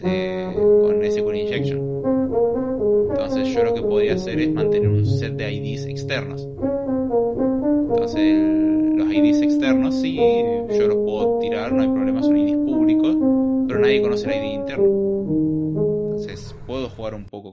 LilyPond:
\new Staff \with { instrumentName = "tuba" } { \time 4/4 \tempo 4 = 118 fis4 gis2 cis4 | c'8 ais8 c'8 gis8 cis'8 c'8 ais8 gis8 | fis8 dis8 gis8 gis,8 cis2~ | cis4 cis'8 c'8 ais8 c'8 d'8 ais8 |
dis'2 d'4 c'4 | ais4 gis4 ais4 c'4 | d'4 dis'4 c'4 gis4 | cis'4 g4 dis4 gis4 | }